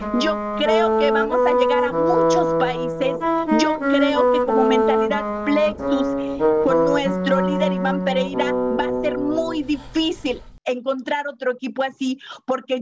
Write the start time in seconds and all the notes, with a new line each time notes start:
0.00 G#3
0.63 A3
1.29 B3
1.90 E3
3.20 E4
3.46 D#4
3.79 C#4
4.14 B3
4.46 A3
5.08 G#3
5.77 C#3
6.38 D#3
6.66 E3
7.04 F#3
8.30 B2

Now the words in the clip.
Yo creo que vamos a llegar a muchos países. Yo creo que como mentalidad Plexus con nuestro líder Iván Pereira va a ser muy difícil encontrar otro equipo así, porque